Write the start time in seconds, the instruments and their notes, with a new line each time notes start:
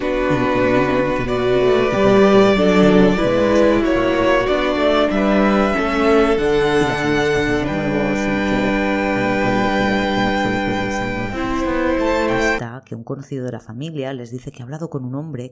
0.00 cello B3, viola D4, violin F#4 B4
1.25 viola F#4, violin B4 D5
1.59 cello A3
1.92 cello G3, viola G4
2.53 cello F#3, viola D4, violin A4
3.16 cello G#3, viola E4, violin B4
3.81 cello A#3, violin F#4 C#5
4.46 cello B3, viola D4, violin D5
4.76 cello A3
5.10 cello G3, violin B4 E5
5.72 cello A3, viola C#4, violin A4
6.37 cello D3, viola D4, violin F#5
7.64 cello G3, violin B4 G5
11.32 cello C4, viola E4, violin C5
11.64 cello B3
11.98 cello A3, violin A5
12.28 violin G5